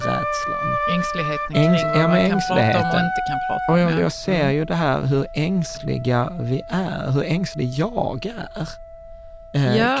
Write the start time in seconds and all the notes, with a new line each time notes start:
0.00 D5
1.52 E5
2.32 F#5
3.76 E5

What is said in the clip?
rädslan. Ängsligheten Ängs- kring vad ja, man kan prata om och inte kan prata om. Och jag, ja. jag ser Mm. ju det här hur ängsliga vi är, hur ängslig jag är. Eh, Ja,